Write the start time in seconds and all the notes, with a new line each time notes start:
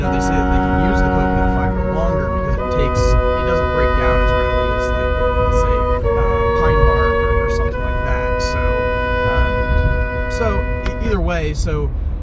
0.00 F#3 C#4 A#4 F#5
1.73 F#4 C#5
2.56 B2 B4 D#5
5.15 B3
6.02 A#3 C#5
7.71 B3 B4 D#5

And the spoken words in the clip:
know they say that they can use the coconut fiber longer because it takes it doesn't break down as readily as like let's say uh, pine bark or, or, something like that so um, so either way so